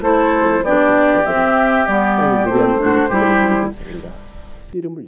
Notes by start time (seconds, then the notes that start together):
0.00 A3 E4 A4 C5
0.61 B3 D4 G4 D5
1.24 C4 E5
1.87 G3 B3 D5
2.45 A3 C4 C5
2.78 D4 F#4
3.09 G3 E4 G4